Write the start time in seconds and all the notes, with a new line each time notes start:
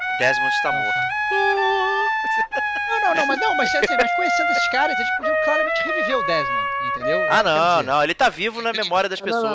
0.00 F#5
0.20 G#5
0.65 F#5
1.10 G#5
1.56 A5
2.51 G#5
3.37 F#5
3.86 F5
4.73 F#5
5.22 D#5
5.67 E5
5.89 D#5
6.10 C#5
7.01 D#5